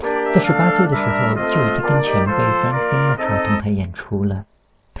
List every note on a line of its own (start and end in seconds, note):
0.00 0.45 A#3
0.00 1.36 D4
0.00 0.44 G4
0.00 0.25 D5
0.25 0.43 E5
0.43 0.90 A3
0.43 0.89 A4
0.43 0.88 F5
0.91 1.36 G3
0.91 1.35 A#4
0.91 1.35 E5
1.35 1.81 A3
1.35 1.81 C4
1.35 2.03 F4
1.35 1.81 D#5
1.81 2.26 A#3
1.81 2.04 D4
1.81 2.26 D5
2.04 2.27 D#4
2.04 2.27 G4
2.26 2.71 F3
2.26 3.17 F4
2.26 2.72 A4
2.26 2.71 C5
2.71 3.16 A#3
2.71 3.17 A#4
2.71 3.16 D5
3.16 3.60 C4
3.16 3.60 D#4
3.16 3.60 A4
3.16 3.60 D#5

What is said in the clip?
在十八岁的时候就已经跟前辈 Frank Sinatra 同台演出了。